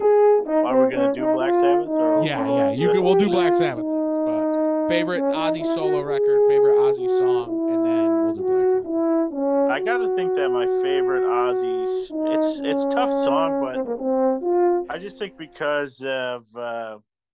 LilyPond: \new Staff \with { instrumentName = "horn" } { \time 4/4 \tempo 4 = 129 gis'4 dis'8 c'8 cis'8 dis'8 f'4 | dis'4 cis'4 gis'8 g'8 f'4 | dis'2. cis'8 dis'8 | e'8 fis'8 gis'2 fis'4 |
e'2 fis'4 e'4 | cis'4 fis'2.~ | fis'2 dis'4 cis'4~ | cis'4. c'16 ais16 c'4 f'4 | }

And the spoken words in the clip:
Are we gonna do Black Sabbath or yeah, yeah? You can. We'll do Black Sabbath next, but favorite Ozzy solo record, favorite Ozzy song, and then we'll do Black Sabbath. I got to think that my favorite Ozzy, it's it's tough song, but I just think because of uh,